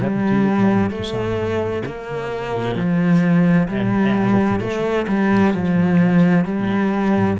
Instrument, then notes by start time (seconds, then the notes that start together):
cello
0.00 G3
0.90 A3
1.85 A#3
2.75 F3
3.68 G3
4.59 A3
5.07 G3
5.54 F3
6.44 G3